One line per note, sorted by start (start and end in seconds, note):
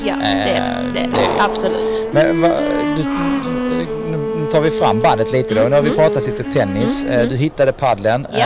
0.00 0.43 C#4
0.43 1.29 B3
1.31 2.12 A3
2.12 2.55 E4
2.58 2.99 D4
2.99 3.42 C#4
3.42 3.85 B3
3.86 5.57 A3
5.58 6.43 G#3
6.43 7.29 C#4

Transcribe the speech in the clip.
Ja, det är det. Eh, är det. Absolut. Men va, du, nu tar vi fram bandet lite då. Nu har vi pratat lite tennis. Eh, Du hittade paddeln Mm, Ja.